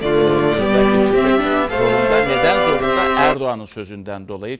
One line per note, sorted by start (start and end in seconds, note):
0.00 0.57 D3
0.00 0.56 A3
0.00 0.58 F4
0.00 1.13 D5
0.57 1.12 G3
0.57 1.13 B3
0.57 1.69 G4
1.12 1.40 C4
1.12 1.37 C4
1.12 1.69 E5
1.37 1.70 B3
1.37 1.65 D4
1.69 2.24 A3
1.69 2.25 A4
1.69 2.25 C5
1.69 2.81 F5
2.24 2.80 B3
2.24 3.34 G4
2.24 2.81 D5
2.81 3.34 C4
2.81 3.34 C5
2.81 3.34 E5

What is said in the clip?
e, gözden geçirmek zorunda. Neden zorunda? Erdoğan'ın sözünden dolayı.